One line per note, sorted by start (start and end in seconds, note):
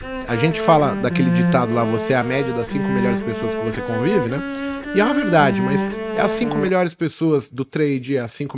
0.02 0.28 C4
0.28 0.51 A#3
0.51 0.78 A3
0.81 1.08 G3
1.09 1.61 F3
1.61 2.14 A3
2.14 2.67 A#3
2.70 3.20 G3
3.20 3.74 A3
3.75 4.29 B3
4.29 4.82 C#4
4.84 5.37 D4
5.37 5.91 G3
5.91 6.42 A3
6.42 6.68 D3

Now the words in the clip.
A gente fala daquele ditado lá, você é a média das cinco melhores pessoas que você convive, né? E é uma verdade, mas é as cinco melhores pessoas do trade, é as cinco